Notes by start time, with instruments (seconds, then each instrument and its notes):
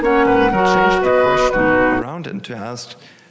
0.00 bassoon A#3, clarinet C#4, oboe C#5, flute F#5
0.26 oboe B4
0.51 bassoon F#3, clarinet F#4, oboe A#4
1.01 bassoon B3, oboe B4, flute D#5
1.49 bassoon B2, clarinet D#4, oboe F#4, flute B4